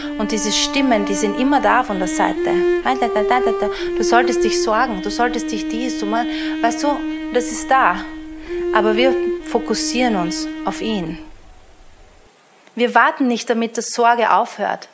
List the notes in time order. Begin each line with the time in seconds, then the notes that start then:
0.00 D4
1.88 D#4
2.35 F4
2.84 G4
3.78 F4
4.70 D#4
8.47 F4
9.39 D#4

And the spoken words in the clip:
Und diese Stimmen, die sind immer da von der Seite. Du solltest dich sorgen. Du solltest dich dies. Du mal, weißt du, das ist da. Aber wir fokussieren uns auf ihn. Wir warten nicht, damit das Sorge aufhört.